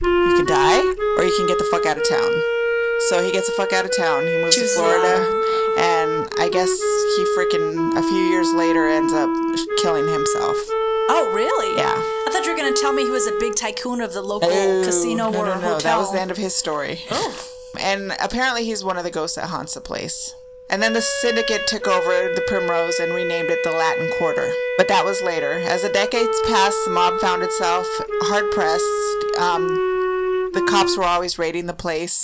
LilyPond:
\new Staff \with { instrumentName = "clarinet" } { \time 4/4 \tempo 4 = 62 f'8 fis'8 gis'4 ais'2 | b'4 a'4. gis'16 fis'16 gis'4 | e'2 gis'4 a'4~ | a'4 gis'4 b'2~ |
b'1~ | b'4. cis''4 b'4.~ | b'2. a'4~ | a'4 gis'4. fis'4 f'8 | }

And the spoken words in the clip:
You can die, or you can get the fuck out of town. So he gets the fuck out of town. He moves Choose to Florida. And I guess he freaking, a few years later, ends up killing himself. Oh, really? Yeah. I thought you were going to tell me he was a big tycoon of the local Oh, casino no, or no, no. hotel. That was the end of his story. Oh. And apparently he's one of the ghosts that haunts the place. And then the syndicate took over the Primrose and renamed it the Latin Quarter. But that was later. As the decades passed, the mob found itself hard pressed. Um, the cops were always raiding the place.